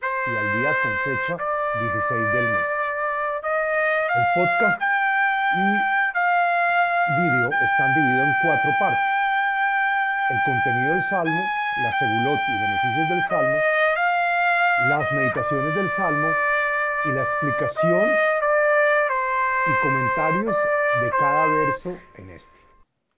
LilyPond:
\new Staff \with { instrumentName = "trumpet" } { \time 4/4 \tempo 4 = 88 c''2 d''2~ | d''4 dis''4 f''4 g''4~ | g''4 f''2 g''4~ | g''1~ |
g''8 gis''4 g''2 dis''8~ | dis''8 f''4. dis''8 d''4.~ | d''2 dis''4 d''4 | c''2 d''4 c''4 | }